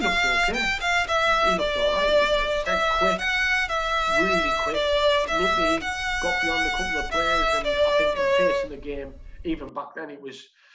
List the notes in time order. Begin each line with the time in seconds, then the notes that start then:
0.00 F5
0.53 G5
0.80 F5
1.07 E5
1.58 D5
2.66 E5
3.18 F#5
3.68 E5
4.73 D5
5.27 E5
5.81 F#5
7.11 E5
7.64 D5
8.15 C#5